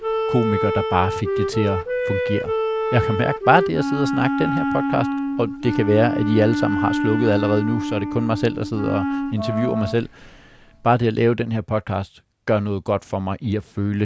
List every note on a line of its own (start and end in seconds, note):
0.00 1.23 A4
1.23 1.51 G4
1.51 1.82 A4
1.85 2.45 B4
2.45 3.39 A4
3.40 3.70 G4
3.70 5.58 C#4
5.59 8.71 D4
8.71 9.34 C#4
9.34 9.96 A3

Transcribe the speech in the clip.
komiker, der bare fik det til at fungere. Jeg kan mærke bare det at sidde og snakke den her podcast, og det kan være, at I alle sammen har slukket allerede nu, så er det kun mig selv, der sidder og interviewer mig selv. Bare det at lave den her podcast, gør noget godt for mig i at føle,